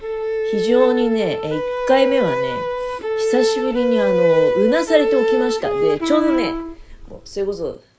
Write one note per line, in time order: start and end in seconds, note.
0.00 1.50 A4
1.50 3.00 B4
3.02 3.74 A4
3.74 4.86 B4
4.86 5.61 A4
5.62 6.00 G#4
6.00 6.75 E4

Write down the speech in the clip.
非常にね、え1回目はね、久しぶりにあの、うなされておきました。で、ちょうどね、それこそ